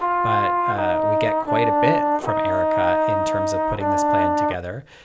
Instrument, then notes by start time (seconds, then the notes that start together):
trombone
0.00 F4
0.76 D#4
1.46 D4
2.25 D#4
3.78 D4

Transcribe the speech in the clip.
But uh, we get quite a bit from Erika in terms of putting this plan together.